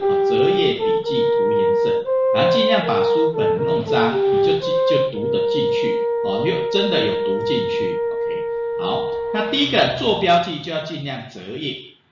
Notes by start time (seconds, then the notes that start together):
0.00 G4
0.78 A4
1.03 A#4
2.05 C5
2.82 A#4
3.33 A4
3.57 A#4
3.86 A4
4.10 G4
4.60 C5
5.13 A#4